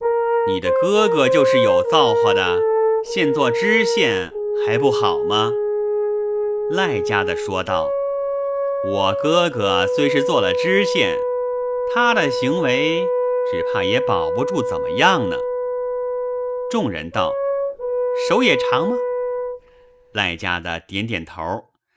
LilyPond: \new Staff \with { instrumentName = "horn" } { \time 4/4 \tempo 4 = 98 ais'4 c''8 ais'8 c''4 ais'4 | a'4 ais'2 gis'4~ | gis'1~ | gis'8 cis''2. b'8~ |
b'1~ | b'1~ | b'1 | cis''4 b'2. | }